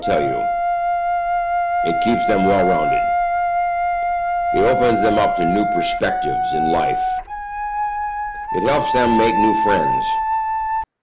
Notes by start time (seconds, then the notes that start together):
0.00 F5
6.01 F#5
7.27 G#5
8.45 A5